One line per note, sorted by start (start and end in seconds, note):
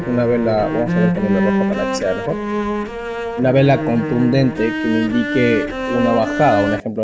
0.00 0.57 A#2
0.60 0.86 D#3
0.86 1.14 F3
1.17 1.73 G3
1.73 2.01 C4
2.02 2.29 A#3
2.29 2.86 G#3
2.86 3.42 A#3
3.42 4.56 D#3
4.56 5.10 D#4
5.10 5.67 D4
5.70 6.23 C4
6.23 6.80 D4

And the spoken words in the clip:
una vela, vamos a ver ponerle roja para que sea mejor. Una vela contundente que me indique una bajada, un ejemplo